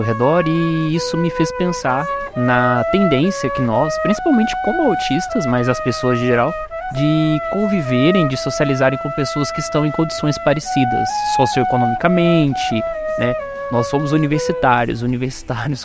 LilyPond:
\new Staff \with { instrumentName = "flute" } { \time 4/4 \tempo 4 = 130 cis''2 b'2 | cis''4 dis''4 e''4 cis''4 | dis''4 fis''2~ fis''8 e''8 | dis''2~ dis''8 e''16 fis''16 e''4~ |
e''4 dis''4 e''2~ | e''2. fis''4 | gis''4 fis''4 e''4 fis''8 e''8 | dis''4 cis''2 b'4 | }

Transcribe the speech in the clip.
redor e isso me fez pensar na tendência que nós, principalmente como autistas, mas as pessoas em geral, de conviverem, de socializarem com pessoas que estão em condições parecidas, socioeconomicamente, né? Nós somos universitários, universitários